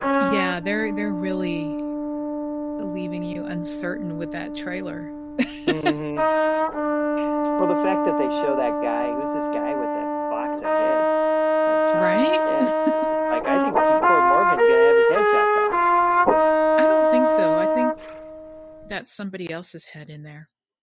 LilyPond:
\new Staff \with { instrumentName = "trombone" } { \time 4/4 \tempo 4 = 107 cis'4 d'2.~ | d'1~ | d'2. dis'4 | d'1~ |
d'2. dis'4~ | dis'1 | cis'8 dis'8 f'4 ais'4 gis'4 | f'4 dis'2. | }